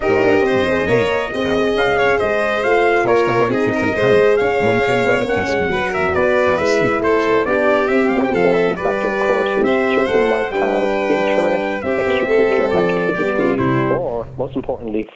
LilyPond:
<<
  \new Staff \with { instrumentName = "trumpet" } { \time 4/4 \tempo 4 = 137 dis''1 | f''4 dis''4 f''4 cis''4 | dis''2 f''2 | fis''4. e''8 d''4 e''4 |
c''4 d''4 e''8 f''16 g''16 f''8 e''8 | d''2 e''4 fis''4 | g''2. e''4~ | e''4 d''2 c''4 | }
  \new Staff \with { instrumentName = "violin" } { \time 4/4 ais'4 c''4 cis''4 dis''4~ | dis''8 cis''8 c''2 ais'4 | gis'8 ais'8 c''4 cis''2~ | cis''4 b'8 ais'8 b'2 |
a'4 g'2 a'4 | b'2 c''2 | b'2. g'4 | a'2 g'8 f'8 e'4 | }
  \new Staff \with { instrumentName = "horn" } { \time 4/4 g'4. gis'8 ais'4 gis'4~ | gis'2 f'2 | dis'4 gis'2. | cis'4 fis'2 e'4~ |
e'4 d'4 c'2 | g'2. a'4 | d'2. c'4~ | c'2 b4 g4 | }
  \new Staff \with { instrumentName = "tuba" } { \time 4/4 dis'8 d'8 c'4 ais4 c'4 | cis'4 gis4 a4 ais4 | c'4 gis4 cis'4. b8 | ais8 gis8 fis4 b4 gis4 |
a4 b4 c'4 f4 | g2 c'4 a4 | g2. c'8 b8 | a8 g8 f4 g4 c4 | }
>>